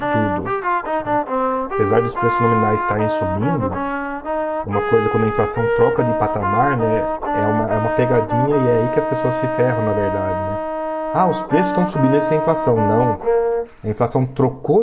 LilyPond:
\new Staff \with { instrumentName = "trombone" } { \time 4/4 \tempo 4 = 141 d'4 g'8 f'8 dis'8 d'8 c'4 | g'4 f'2 dis'4 | cis'8 c'16 cis'4~ cis'16 dis'4 gis'4~ | gis'4 ais'4 dis'4 f'4 |
dis'4 d'4 dis'4. d'8 | dis'1~ | dis'2. d'4 | dis'2 d'4 ais4 | }